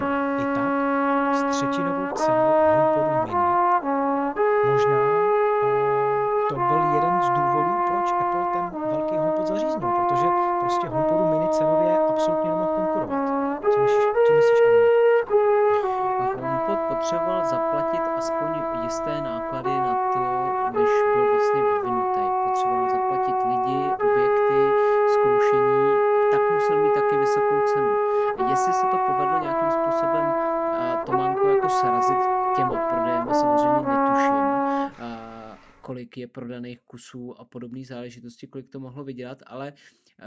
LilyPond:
\new Staff \with { instrumentName = "trombone" } { \time 4/4 \tempo 4 = 55 cis'2 dis'4 f'8 cis'8 | gis'2 f'2 | dis'4 f'4 dis'2 | cis'8 gis'8 ais'4 gis'8 fis'8 e'4~ |
e'2 fis'4 gis'4 | fis'2 gis'2~ | gis'2 fis'4 e'4~ | e'8 fis'16 g'16 fis'4 e'8 d'8 cis'4 | }